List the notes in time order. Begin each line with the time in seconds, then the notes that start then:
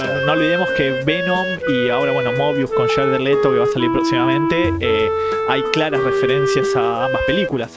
0.00 C5
1.06 C#5
1.60 B4
2.68 A4
3.23 G#4
3.76 E4
4.80 A4
5.89 G4
6.96 C5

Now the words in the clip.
o sea, no- no olvidemos que Venom y ahora, bueno, Mobius con Jared Leto, que va a salir próximamente, eh, hay claras referencias a ambas películas,